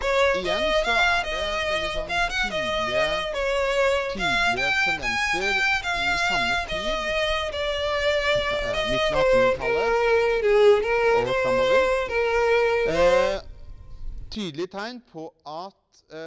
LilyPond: \new Staff \with { instrumentName = "violin" } { \time 4/4 \tempo 4 = 144 cis''4 dis''4 f''4 dis''4~ | dis''4 f''8 fis''8 dis''2 | cis''2 f''4 g''4 | gis''4 g''4 f''2 |
dis''2 d''2~ | d''4 dis''4 c''4 ais'4~ | ais'4 gis'4 ais'4 c''4~ | c''4 ais'2 c''4 | }